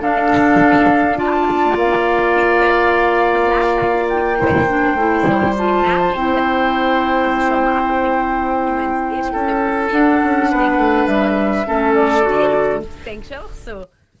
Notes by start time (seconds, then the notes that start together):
0.00 D4 A4 F5
1.15 F4 D5 A5
1.75 A#3 F5
4.08 G5
4.37 E4 C5
4.67 D4
4.94 A3 E4
5.24 G3
5.57 F4 A5
5.84 F3
6.14 C4 E4 G5
9.32 C#4 A4
9.91 D4 F#5
10.24 C#4
10.50 B3 B4
10.76 A3
11.06 G3 E5
11.66 A3 C#4 A4
11.94 D5
12.21 D3 F#4